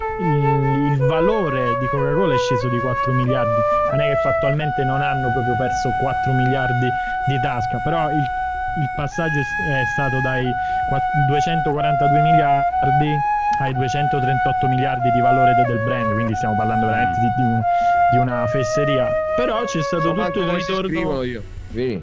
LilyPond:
\new Staff \with { instrumentName = "flute" } { \time 4/4 \tempo 4 = 92 a'4. b'8 cis''4 b'4 | cis''4 d''4 e''4 fis''4~ | fis''1~ | fis''2 gis''2 |
fis''2 f''4. fis''8 | gis''4 fis''2 f''4 | cis''4 fis''2 f''4 | dis''2 cis''2 | }